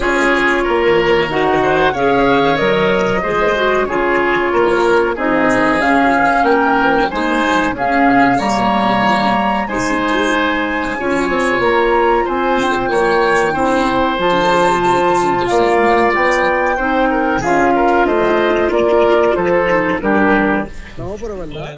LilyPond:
<<
  \new Staff \with { instrumentName = "flute" } { \time 4/4 \tempo 4 = 93 cis''2 fis''4 f''4 | dis''2 cis''2 | dis''4 f''4 g''4 gis''4 | f''4 ais''2 gis''4~ |
gis''2 ais''4 gis''8 g''8~ | g''2 a''2 | f''4 g''2 f''4 | dis''4 d''4 c''4 ais'4 | }
  \new Staff \with { instrumentName = "oboe" } { \time 4/4 gis'4 ais'4. c''8 cis''4~ | cis''4 c''4 gis'4 ais'4 | gis'2 ais'4 c''4 | gis'4 cis''2 c''4~ |
c''4 cis''2 c''4 | cis''4 c''2. | d''2 c''8 ais'8 gis'8 ais'8 | c''4 ais'4 a'4 g'4 | }
  \new Staff \with { instrumentName = "clarinet" } { \time 4/4 f'2 fis'4 gis'4 | ais'4 gis'8 fis'8 f'2 | dis'4 cis'2 dis'4 | cis'4 ais2 dis'4~ |
dis'4 f'2.~ | f'4 e'4 f'2~ | f'2 dis'4 f'4~ | f'2~ f'8 dis'8 d'4 | }
  \new Staff \with { instrumentName = "bassoon" } { \time 4/4 cis'4 ais4 dis'4 cis'4 | fis4 gis4 cis4 ais4 | c'4 cis'4 ais4 gis4 | cis'4 g2 gis4~ |
gis4 cis'8 c'8 ais4 c'4 | ais4 c'4 f2 | ais4 b4 c'4 cis'4 | a4 ais4 f4 g4 | }
>>